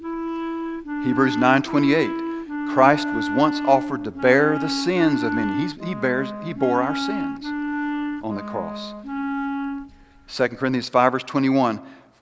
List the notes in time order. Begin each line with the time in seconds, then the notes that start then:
0.00 E4
0.83 D4
1.64 E4
2.45 D4
4.14 C#4
4.92 D4
5.75 G#3
6.56 C#4
7.40 D4
8.24 G#3
9.03 C#4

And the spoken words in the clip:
Hebrews 9.28, Christ was once offered to bear the sins of many. He's, he, bears, he bore our sins on the cross. 2 Corinthians 5, verse 21,